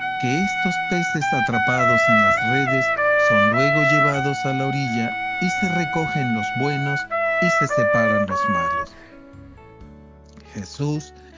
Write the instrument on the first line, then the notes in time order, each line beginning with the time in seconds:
trumpet
0.00 F#5
1.20 G5
1.52 F#5
1.79 E5
2.37 F#5
2.67 E5
2.97 D5
3.53 E5
4.13 F#5
7.10 E5
7.69 D5
8.29 C#5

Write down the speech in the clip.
que estos peces atrapados en las redes son luego llevados a la orilla y se recogen los buenos y se separan los malos. Jesús